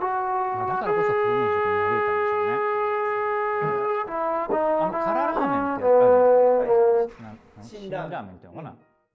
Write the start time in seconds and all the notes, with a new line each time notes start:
0.00 F#4
0.85 G#4
4.07 E4
4.51 D#4
4.91 E4
5.38 C#4
5.80 B3
6.65 A#3